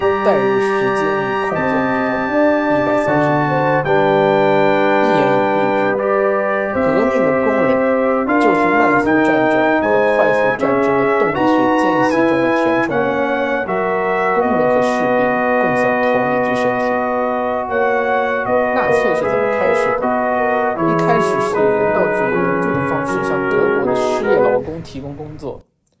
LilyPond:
<<
  \new Staff \with { instrumentName = "trumpet" } { \time 4/4 \tempo 4 = 78 ais''2 a''2~ | a''4 g''2~ g''8. d''16~ | d''8. e''2 f''4 g''16~ | g''8. gis''4 e''4 ais''4 gis''16~ |
gis''8. fis''4 e''4 dis''4~ dis''16~ | dis''2. fis''4 | dis''4 e''4 dis''4 cis''4 | b'2 ais'4 gis'8 ais'16 b'16 | }
  \new Staff \with { instrumentName = "horn" } { \time 4/4 d''2 dis''4 d''4~ | d''8 c''8 b'2.~ | b'8. c''2 ais'4~ ais'16~ | ais'8. c''4 gis'4 b'4~ b'16~ |
b'8. cis''4 ais'4 b'4~ b'16~ | b'2. cis''4 | b'2~ b'8 ais'8 gis'4~ | gis'2 fis'2 | }
  \new Staff \with { instrumentName = "trombone" } { \time 4/4 g'1 | fis'4 d'2~ d'8. g'16~ | g'2~ g'8. f'4 dis'16~ | dis'4.~ dis'16 cis'4 fis'4 e'16~ |
e'8. cis'4 fis'2~ fis'16~ | fis'1~ | fis'4 gis'4 fis'4 e'4 | dis'4 cis'2 dis'8 b8 | }
  \new Staff \with { instrumentName = "tuba" } { \time 4/4 g2 c'4 d'4 | d4 g2.~ | g8. c'2 d'4 dis'16~ | dis'8. gis4 cis'4 dis'4 e'16~ |
e'8. ais4 fis4 b4~ b16~ | b2. ais4 | b8 ais8 gis8 ais8 b4 e8 fis8 | gis8 fis8 f8 cis8 fis8 gis8 b8 gis8 | }
>>